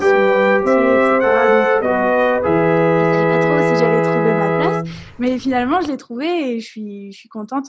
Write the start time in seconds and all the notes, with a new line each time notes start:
0.00 G3 G4 B4 G5
0.63 C4 C5 E5
1.20 A3 A4 F#5
1.81 B3 F#4 B4 D#5
2.42 E3 G#4 E5